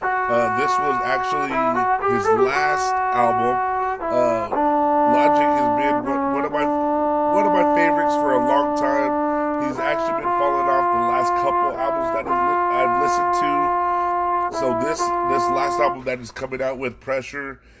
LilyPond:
\new Staff \with { instrumentName = "trombone" } { \time 4/4 \tempo 4 = 120 fis'2. e'8 fis'8 | g'8 a'16 g'16 fis'2. | e'4 d'2. | cis'4 d'2.~ |
d'2.~ d'8 e'8~ | e'8 f'2. e'8~ | e'8 f'2.~ f'8~ | f'4 e'4 f'2 | }